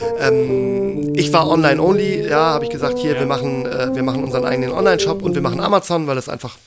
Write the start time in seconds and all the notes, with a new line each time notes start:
0.00 A#3
0.23 A3
0.47 G3
0.94 D3
1.42 D#3
1.85 G#3
2.32 A#3
2.80 B3
3.83 C4
4.30 B3
4.78 A3
4.97 G3
5.23 F3